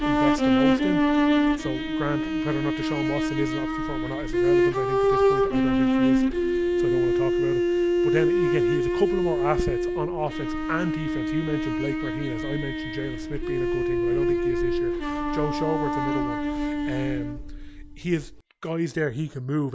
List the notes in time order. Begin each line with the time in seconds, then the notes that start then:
0.00 D4
0.38 C4
0.79 D4
1.58 D#4
4.32 F4
4.73 G4
5.50 C4
6.32 F4
10.28 D#4
13.41 F4
14.99 D4